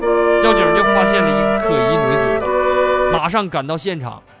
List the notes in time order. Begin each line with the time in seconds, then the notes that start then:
0.00 A#3 F4 D5
0.43 A3
0.81 G3 A#4 E5
1.60 A3 A4 C#5
2.02 G4
2.40 B3 F#4 B4 D5